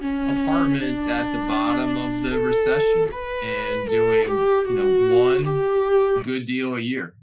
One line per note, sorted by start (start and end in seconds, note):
0.00 0.78 C#4
0.79 2.31 D4
2.31 3.09 A4
3.11 3.87 B4
3.87 4.26 A4
4.28 4.64 G4
4.64 5.42 F#4
5.45 6.22 G4